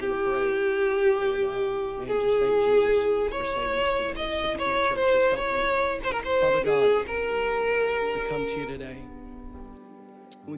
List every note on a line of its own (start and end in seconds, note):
0.00 2.07 G4
2.07 3.31 G#4
3.31 4.14 C#5
4.16 4.57 D#5
4.58 4.96 C#5
4.96 5.36 C5
5.36 5.99 C#5
6.03 6.11 C5
6.11 6.22 A#4
6.24 6.64 C5
6.64 7.05 G#4
7.06 8.73 A#4